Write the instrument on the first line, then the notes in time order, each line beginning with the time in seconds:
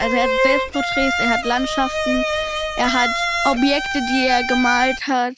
violin
0.00 C5
0.73 F5
1.43 D#5
2.83 F5
3.56 G5